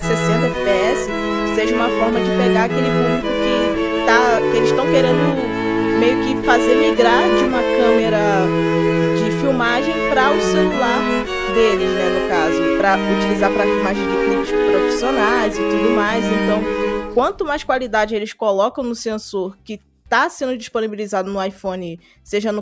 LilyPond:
<<
  \new Staff \with { instrumentName = "violin" } { \time 4/4 \tempo 4 = 112 e''4 dis''4 e''4 cis''4 | dis''4 e''4 d''4 cis''4 | b'2 a'2 | cis''4 d''4 c''4 b'4~ |
b'2 cis''4 dis''4 | e''4 fis''8 e''8 dis''4 cis''4 | dis''4 b'4 ais'4 gis'4 | dis''4 cis''4 dis''4 b'4 | }
  \new Staff \with { instrumentName = "violin" } { \time 4/4 b'2. a'4~ | a'4 gis'4 b'4 a'4~ | a'4 gis'4 e'2 | a'4 b'4 a'4 gis'4~ |
gis'2 a'2 | b'4 cis''4 gis'2 | ais'4 gis'4 g'4 gis'4 | g'4 gis'4 ais'4 gis'4 | }
  \new Staff \with { instrumentName = "viola" } { \time 4/4 gis'4 fis'4 e'2 | fis'4 b4 e'2 | fis'4 e'8 d'8 cis'2 | e'4 f'4 e'2~ |
e'2. fis'4 | b4 fis'2 e'4 | dis'2 cis'4 dis'4 | cis'8 dis'8 e'4 dis'2 | }
  \new Staff \with { instrumentName = "cello" } { \time 4/4 e4 b8 a8 gis4 a8 gis8 | fis4 e4 gis4 a4 | d4 e4 a,2 | a4 gis4 a4 e4~ |
e2 a4 gis8 fis8 | gis4 ais4 c'4 cis'4 | g4 gis4 ais4 b4 | ais4 gis4 g4 gis4 | }
>>